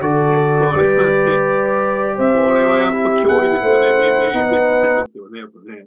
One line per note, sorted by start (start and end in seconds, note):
0.00 0.72 D3
0.00 0.74 F#4
0.00 0.73 A4
0.00 2.18 D5
0.74 2.18 G3
0.74 2.90 G4
0.74 2.15 B4
2.15 3.27 C4
2.15 2.87 C5
2.15 3.27 E5
2.89 4.33 E4
2.89 3.61 G4
3.27 3.62 B3
3.27 5.06 F#5
3.61 4.33 A3
3.61 4.34 C5
4.33 5.05 B3
4.33 5.06 D#4
4.33 5.06 B4